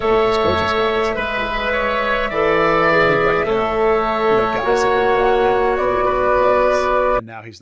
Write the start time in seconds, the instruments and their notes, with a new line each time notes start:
0.00 bassoon A3, clarinet A4, oboe C#5, flute E5
1.14 bassoon G#3, clarinet B4, oboe B4
1.72 oboe C#5
2.30 bassoon E3, clarinet A4, oboe D5
2.91 clarinet G#4
3.45 bassoon A3, clarinet A4, oboe C#5
4.62 bassoon A#3, clarinet F#4, flute F#5
5.77 bassoon B3, flute D5
6.05 oboe B4